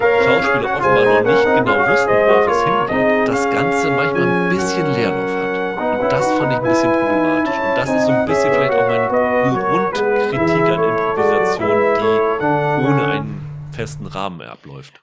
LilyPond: <<
  \new Staff \with { instrumentName = "trumpet" } { \time 4/4 \tempo 4 = 145 f''4. fis''8 gis''4 fis''4 | f''4 dis''4 cis''4 dis''4 | f''2 gis''4 fis''4~ | fis''1 |
gis''2 a''4 gis''8 fis''8 | e''4 fis''8 e''8 dis''4 cis''4 | b'4 e''4 cis''4 d''4 | e''4 cis''4 fis''2 | }
  \new Staff \with { instrumentName = "horn" } { \time 4/4 cis''2 c''4 ais'4 | gis'8 cis''8 c''4 ais'4 gis'4~ | gis'2. ais'4~ | ais'2 b'2~ |
b'2 cis''4 dis''4 | cis''2 b'4 ais'4 | b'4 gis'4 a'2 | b'4 a'2. | }
  \new Staff \with { instrumentName = "trombone" } { \time 4/4 ais'4 gis'8 fis'8 f'8 dis'8 cis'8 dis'8 | f'16 fis'16 gis'4 fis'8 f'4 dis'4 | cis'1~ | cis'2 dis'8 e'8 fis'8 dis'8 |
e'2. dis'4 | gis'4 fis'2. | b4 e'2 fis'4 | e'2 d'4 cis'4 | }
  \new Staff \with { instrumentName = "tuba" } { \time 4/4 ais8 c'8 cis'4 gis4 ais8 c'8 | cis'4 gis4 ais4 c'4 | cis'2 f4 fis4~ | fis2 b8 cis'8 dis'8 b8 |
e'4 dis'4 cis'4 c'4 | cis'8 b8 ais4 b4 fis4 | gis4 e4 a4 gis8 fis8 | gis4 a4 d2 | }
>>